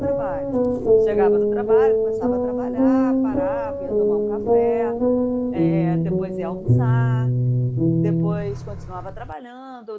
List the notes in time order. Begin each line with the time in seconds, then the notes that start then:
0.00 C#4
0.52 B3
0.85 A3
1.11 G#3
1.66 A3
2.22 B3
2.77 C4
3.33 C#4
3.89 G#3
4.46 A#3
4.99 B3
5.55 E3
6.09 F#3
6.67 B2
7.77 E3